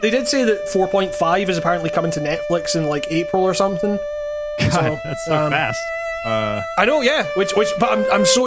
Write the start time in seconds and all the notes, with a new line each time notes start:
0.00 D5
4.83 E5
7.22 D5
7.83 C5